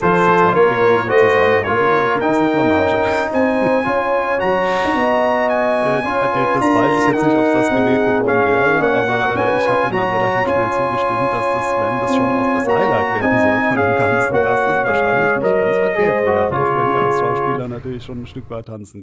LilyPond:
<<
  \new Staff \with { instrumentName = "trumpet" } { \time 4/4 \tempo 4 = 109 c''4 cis''4 dis''4 cis''4 | g''2 gis''2 | ais''2 gis''2 | ais''4 fis''2 f''4 |
fis''4 gis''4 ais''4 gis''4~ | gis''2. ais''4 | gis''4 f''4 fis''4 f''4 | dis''2 cis''2 | }
  \new Staff \with { instrumentName = "horn" } { \time 4/4 a'4 ais'4 c''4 ais'4~ | ais'2 c''4 cis''4~ | cis''4 dis''2 cis''8 b'8 | ais'2 gis'2 |
cis''8 ais'8 b'4 cis''2~ | cis''1 | dis''4 cis''2.~ | cis''4 c''4 gis'2 | }
  \new Staff \with { instrumentName = "trombone" } { \time 4/4 f'2 fis'4 f'4 | dis'2. f'4 | fis'2. f'4~ | f'4 dis'2 cis'4~ |
cis'8 fis'4 f'8 fis'4 f'4~ | f'2. fis'4 | dis'4 gis'4 fis'4 gis'4 | ais'4 gis'8 fis'8 f'2 | }
  \new Staff \with { instrumentName = "tuba" } { \time 4/4 f4 ais4 a4 ais4 | dis'4 cis'4 c'4 cis'4 | fis8. dis'16 b2 cis'4 | d'4 dis'4 c'4 cis'4 |
ais4 cis'4 fis4 cis'4~ | cis'2 c'4 ais4 | c'4 cis'4 ais4 gis4 | fis4 gis4 cis2 | }
>>